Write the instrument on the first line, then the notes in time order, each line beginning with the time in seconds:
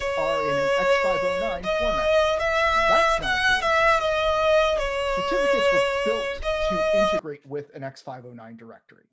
violin
0.00 C#5
1.63 D#5
2.39 E5
3.22 F#5
3.61 E5
4.00 D#5
4.78 C#5
6.42 D#5